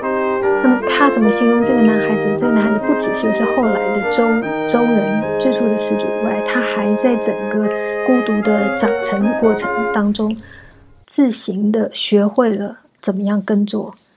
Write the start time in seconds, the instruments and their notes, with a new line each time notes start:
0.00 tuba C4, trombone D#4, horn G4, trumpet C5
0.42 tuba G3, trombone D4, trumpet A#4
0.79 tuba A3, trombone C4, horn F4, trumpet C5
1.20 tuba A#3, trombone A#3, trumpet D5
1.60 tuba D#3, horn G4, trumpet D#5
2.40 tuba D#4, trombone D#4, trumpet A#4
2.62 tuba C#4
2.79 tuba C4, horn G#4, trumpet C5
3.03 trumpet D5
3.22 horn G4, trumpet D#5
3.39 tuba A#3
3.62 tuba G#3, horn C5, trumpet F5
4.00 tuba A#3, trombone D4, horn A#4
4.41 tuba D#3, trombone D#4, trumpet G5
5.18 tuba G#3, horn C5, trumpet G#5
7.60 trombone G#4, trumpet D#5
8.42 tuba C#4, horn C#5, trumpet F5
8.60 tuba C4
8.80 tuba A#3, trombone A#4, trumpet F#5
9.00 trombone F#4
9.19 tuba C4, trombone D#4, horn D#5, trumpet G#5
9.41 tuba G#3, horn C5, trumpet F#5
9.61 tuba C#4, trombone F4, horn G#4, trumpet F5